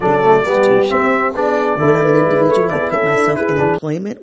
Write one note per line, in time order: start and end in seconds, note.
0.00 0.45 F#3
0.00 0.22 D4
0.00 0.45 A4
0.00 0.88 D5
0.22 0.44 A3
0.44 0.90 G3
0.44 0.88 B3
0.44 1.34 G4
0.88 1.33 C4
0.88 1.34 C4
0.88 1.34 E5
1.34 1.79 B3
1.34 1.78 D4
1.34 1.79 G#4
1.34 2.48 D5
1.78 2.24 A3
1.78 3.57 E4
1.78 2.00 A4
2.00 2.67 B4
2.24 2.47 G#3
2.47 2.69 A3
2.47 2.69 C#5
2.69 2.92 B3
2.69 2.80 A4
2.69 2.90 D5
2.80 2.91 G#4
2.90 3.14 C#4
2.90 3.36 A4
2.90 3.35 E5
3.14 3.34 D4
3.34 3.57 E4
3.34 3.79 G#4
3.34 3.79 B4
3.57 3.79 E3
3.57 3.79 D4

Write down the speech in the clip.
being an institution. When I'm an individual, I put myself in employment.